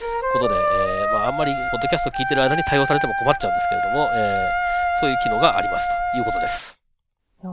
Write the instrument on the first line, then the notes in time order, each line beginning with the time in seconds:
flute
0.00 A#4
0.21 C5
0.42 D5
0.85 D#5
1.25 F5
2.12 G5
3.39 F5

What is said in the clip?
ことで、えーまあ、あんまり、ポッドキャストを聞いてる間に対応されても困っちゃうんですけれども、えーそういう機能がありますということです。